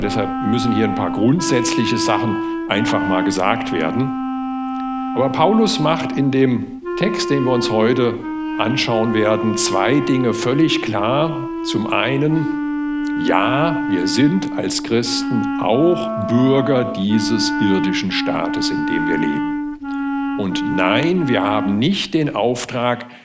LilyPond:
\new Staff \with { instrumentName = "clarinet" } { \time 4/4 \tempo 4 = 88 c'2 e'2 | d'4 c'2.~ | c'2 f'2 | dis'4 f'2. |
e'2 d'2~ | d'2 cis'4 a4~ | a4 d'4. cis'8 d'4~ | d'4 cis'4 d'4 cis'4 | }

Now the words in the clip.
Deshalb müssen hier ein paar grundsätzliche Sachen einfach mal gesagt werden. Aber Paulus macht in dem Text, den wir uns heute anschauen werden, zwei Dinge völlig klar. Zum einen, ja, wir sind als Christen auch Bürger dieses irdischen Staates, in dem wir leben. Und nein, wir haben nicht den Auftrag,